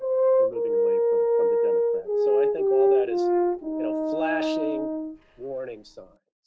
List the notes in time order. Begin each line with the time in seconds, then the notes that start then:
0.00 C5
0.52 A#4
2.05 G#4
2.55 G4
3.06 F4
3.61 D#4